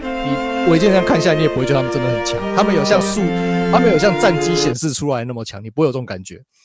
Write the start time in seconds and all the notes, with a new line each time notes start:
0.00 A3 C4 C5 F5
0.79 F4 D#5
1.58 A#3 A#4 D5
2.38 G3 G4 D#5
3.15 F3 C4 A4 F5
3.97 D3 F4 A#4
4.35 G#4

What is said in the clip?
你维京人看下来，你也不会觉得他们真的很强，他们有像数，他们有像战绩显示出来那么强，你不会有这种感觉。